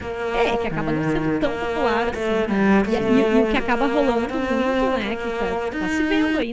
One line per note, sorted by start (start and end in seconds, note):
0.00 0.70 A#3
0.70 1.42 D#3
1.42 2.13 A#3
2.14 2.48 A3
2.48 2.84 G3
2.85 3.56 A3
3.58 4.29 A#3
4.29 5.01 C4
5.02 5.72 A#3
5.72 6.43 D#4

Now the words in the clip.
É, que acaba não sendo tão popular assim, né? E, e- e o que acaba rolando muito, né? Que tá, tá se vendo aí,